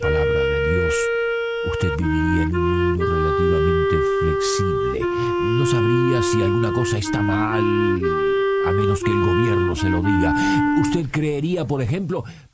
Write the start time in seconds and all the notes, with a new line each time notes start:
0.00 A#4
1.99 D#4
2.50 F4
2.97 G4
4.99 F4
7.01 D#4
7.48 F4
8.00 G4
9.00 F4
9.75 D#4
10.00 D4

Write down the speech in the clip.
palabra de Dios, Usted viviría en un mundo relativamente flexible. No sabría si alguna cosa está mal, a menos que el gobierno se lo diga. Usted creería, por ejemplo,